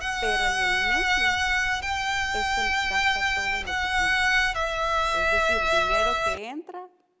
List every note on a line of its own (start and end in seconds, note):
0.00 1.82 F#5
1.82 3.64 G5
3.66 4.55 F#5
4.55 6.36 E5